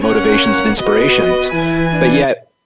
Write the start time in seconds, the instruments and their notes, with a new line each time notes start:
0.00 cello A#3, viola C#4, violin C#5 F#5
0.77 cello B3, viola F#4, violin B4 D#5
1.49 cello E3, viola E4, violin G#5
1.91 viola D4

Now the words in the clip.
motivations and inspirations. But yet,